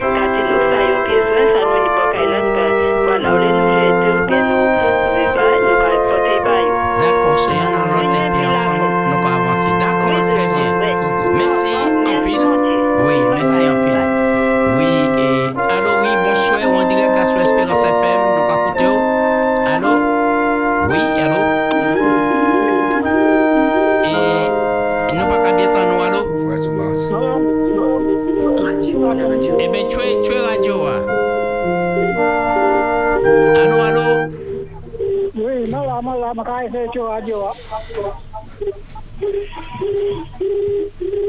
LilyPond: <<
  \new Staff \with { instrumentName = "trumpet" } { \time 4/4 \tempo 4 = 56 c''4. d''8 e''4 f''4 | g''4 f''8 dis''8 cis''4 c''4~ | c''2.~ c''8 d''8~ | d''8 e''2 f''8 g''8 a''8~ |
a''8 ais''4 a''4 f''4 g''8~ | g''8 gis''4 g''4 f''4.~ | f''8 g''2.~ g''8~ | g''4 f''2 g''4 | }
  \new Staff \with { instrumentName = "horn" } { \time 4/4 g'4 a'4 ais'4 a'4 | c''2 ais'4 a'4~ | a'2.~ a'8 b'8~ | b'8 c''2 ais'4 c''8~ |
c''8 d''4 c''4 ais'4.~ | ais'2~ ais'8 c''4 ais'8~ | ais'2. c''4~ | c''2 ais'2 | }
  \new Staff \with { instrumentName = "trombone" } { \time 4/4 e'4. f'8 g'4 c'4 | dis'4 f'2.~ | f'1~ | f'8 g'2 f'4 dis'8~ |
dis'8 f'4 dis'4 f'4 dis'8~ | dis'8 f'4 dis'2 d'8~ | d'8 dis'2.~ dis'8~ | dis'2 d'4 ais4 | }
  \new Staff \with { instrumentName = "tuba" } { \time 4/4 c'8 b8 a4 g4 f4 | c'8 ais8 a4 ais4 f4~ | f2~ f8 f'8 dis'8 d'8~ | d'8 c'2 cis'4 c'8~ |
c'8 ais4 c'4 d'4 dis'8~ | dis'8 d'4 dis'4 gis4 ais8~ | ais8 dis4 dis'4 d'8 c'8 ais8 | gis8 g8 gis8 f8 ais4 dis4 | }
>>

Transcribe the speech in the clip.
dit nous ça, ont besoin, ça nous, n'y bon là, nous pas- voilà, lieu de nous jeter ou bien nous, euh, nous, quand porter bail. D'accord, c'est un l'autre l'union ensemble, nous allons avancer. D'accord, Oui, très bien. oui. Très bien. Merci Bon, bon, en merci, pile. Dieu. Oui, Bye merci bye. en pile. Bye. Oui, et allô, oui, bonsoir, ou en direct à sur Espérance FM, nous allons écouter. Allô? Oui, allô? Et nous pas qu'à bien nous, allô? Ouais, sous Mars. Eh bien, tu es, tu es radio, ah. Allô, allô? Oui, moi, là, je vais faire sur radio.